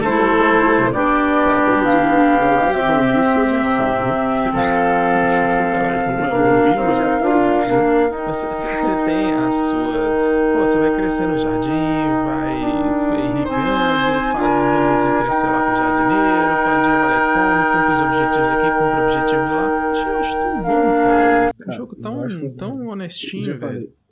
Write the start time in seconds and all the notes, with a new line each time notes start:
0.00 A3 A4 C5
0.07 E4
0.92 B3 D4 G4 D5
1.84 F5
2.73 C4 E5
3.61 C3
4.52 F3 A4 F5
6.29 A#3 D4 A#4
6.76 C4 D#4
7.22 D4 F4
7.64 A#3 D4
8.09 D#4 G5
9.90 D#3
11.66 D#4
12.60 D4
13.44 C4 C5 G#5
14.35 D4 F4 A#4
15.24 D#4 G5
17.97 D#3
20.63 A#3 D4 F5
21.08 G#4